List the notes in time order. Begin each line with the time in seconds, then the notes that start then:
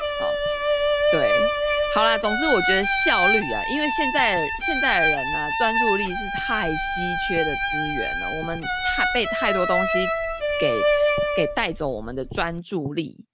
0.00 D5
2.24 F#5
2.82 G5
3.41 A5
4.60 G5
5.17 A5
6.09 G5
8.62 F#5
9.23 E5
10.40 D5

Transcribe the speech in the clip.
好，对，好啦，总之我觉得效率啊，因为现在现在的人呢、啊，专注力是太稀缺的资源了，我们太被太多东西给给带走我们的专注力。